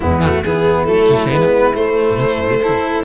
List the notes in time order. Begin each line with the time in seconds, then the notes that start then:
0.00 E2 G#3 B3 E4
0.22 A3 F#4
0.43 E3 B3 E4 G#4
0.85 F#3 A3 A4
1.29 G#3 B3 B4
1.74 A3 C5
2.60 E4 A4